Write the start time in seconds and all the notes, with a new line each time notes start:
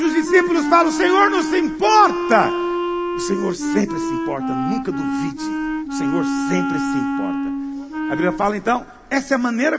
0.00 D#4
0.25 F4
0.51 D4
0.76 D#4
1.79 F4
3.56 D4
3.84 E4
4.34 C4
4.85 C#4
5.33 D#4
5.84 C#4
7.88 D#4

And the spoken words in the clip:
os discípulos falam: o Senhor não se importa. O Senhor sempre se importa, nunca duvide. O Senhor sempre se importa. A Bíblia fala então, essa é a maneira